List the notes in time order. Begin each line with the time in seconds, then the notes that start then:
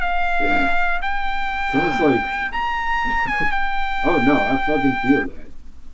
0.00 F5
1.01 G5
2.52 A#5
3.27 G#5
3.51 G5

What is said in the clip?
Yeah. It's almost Ah, like oh no, I fucking feel that.